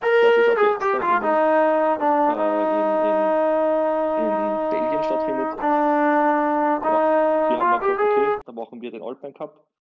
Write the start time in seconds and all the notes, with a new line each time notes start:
0.02 A#4
0.57 G#4
0.80 G4
1.01 F4
1.21 D#4
1.99 D4
2.36 D#4
5.61 D4
6.83 D#4
7.59 F4
7.81 G4
7.98 G#4